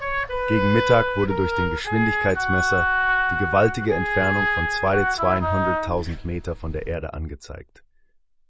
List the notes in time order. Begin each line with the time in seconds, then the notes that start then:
0.00 C#5
0.29 B4
1.28 A#4
1.84 G#4
2.34 F#4
3.89 G#4
4.91 F#4
5.17 E4
5.39 D#4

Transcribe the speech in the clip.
Gegen Mittag wurde durch den Geschwindigkeitsmesser die gewaltige Entfernung von 200.000 Meter von der Erde angezeigt.